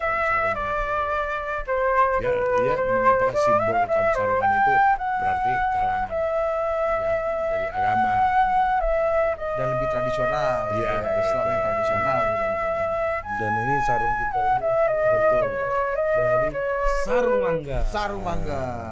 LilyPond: \new Staff \with { instrumentName = "flute" } { \time 4/4 \tempo 4 = 109 e''4 d''2 c''4 | b'4 c''4 d''8 e''16 f''16 e''8 c''8 | g''4 fis''2 e''4~ | e''2 fis''2 |
e''4 dis''2. | e''1 | gis''2 fis''8 e''8 dis''4 | cis''4 dis''4 cis''4 b'4 | }